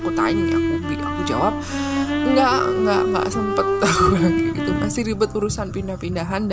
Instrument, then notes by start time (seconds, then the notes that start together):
viola
0.00 E4
0.82 D4
1.69 C#4
2.06 D4
2.47 F#4
3.32 G4
3.93 F#4
4.16 E4
4.55 D4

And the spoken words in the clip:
aku tanya aku aku jawab nggak nggak nggak sempet. Aku bilang kayak gitu. Masih ribet urusan pindah-pindahan